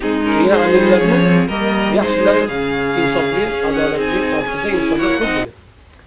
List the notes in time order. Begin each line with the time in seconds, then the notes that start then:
0.00 G#3 C4 D#4 G#4
0.22 C#4 A#4
0.49 D#4 G#4 C5
0.74 G3
0.97 F3 C#4 C#5
1.25 C4
1.47 G3 A#3 A#4 D#5
1.98 G#3 D#4 G#4 C5
2.46 C#3 C#4 F5
3.48 C#4
3.73 F#5
3.93 C4 D#4
4.00 G#5
4.46 C#4
4.72 E4
4.97 A#3 C#5 F#5
5.20 C4 D#4 D#5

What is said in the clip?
kelgan amirlarni yaxshilari insofli adolatli pokiza insonlar ko'p bo'lgan.